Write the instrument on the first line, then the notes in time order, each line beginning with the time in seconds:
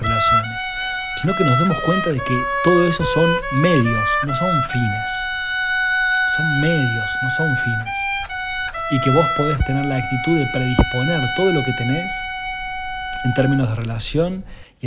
oboe
0.02 E5
0.43 F#5
1.27 E5
1.69 D#5
2.17 C#5
2.99 B4
3.41 C#5
3.83 D5
4.27 E5
4.68 F#5
7.85 G5
8.29 F#5
8.73 E5
9.59 F#5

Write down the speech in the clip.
relaciones, sino que nos demos cuenta de que todo eso son medios, no son fines. Son medios, no son fines. Y que vos podés tener la actitud de predisponer todo lo que tenés en términos de relación y